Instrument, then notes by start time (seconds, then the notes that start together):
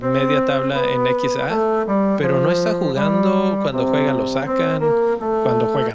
bassoon
0.01 C4
0.72 B3
1.48 A3
1.87 G3
2.20 F3
2.95 G3
3.71 C3
4.45 C4
4.79 A#3
5.20 A3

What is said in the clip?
media tabla en XA, pero no está jugando, cuando juega lo sacan, cuando juega